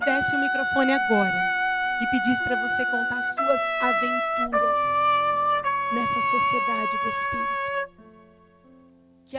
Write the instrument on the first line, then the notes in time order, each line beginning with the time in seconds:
trumpet
0.00 F#5
3.37 E5
4.52 D5
5.63 C#5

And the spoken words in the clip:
desse o microfone agora e pedisse para você contar suas aventuras nessa sociedade do Espírito, que